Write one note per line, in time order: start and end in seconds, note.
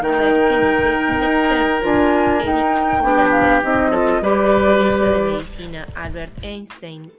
0.00 1.20 D#3
0.00 1.80 D#4
0.00 3.03 A#4
0.00 1.82 G5
1.20 1.80 D#4
1.80 2.44 D4
1.80 2.41 F4
1.80 2.45 G#5
2.42 3.02 D#4
2.42 3.31 G5
3.02 3.62 B3
3.02 3.62 D4
3.02 3.90 G4
3.31 3.61 F5
3.62 4.21 C4
3.62 3.92 D#4
3.62 4.23 D#5
3.90 4.22 F4
3.90 4.20 A4
4.21 5.41 G3
4.21 5.42 G4
4.21 5.42 B4
4.21 5.43 D5